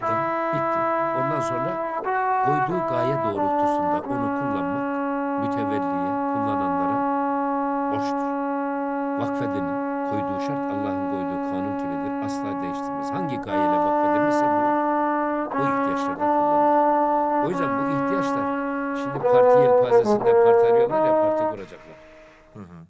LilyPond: \new Staff \with { instrumentName = "trombone" } { \time 4/4 \tempo 4 = 89 e'2. fis'4 | e'4 d'4 cis'2~ | cis'1~ | cis'1~ |
cis'1 | d'2. cis'4 | d'2 cis'2~ | cis'8 b4 ais16 gis16 ais4 dis'4 | }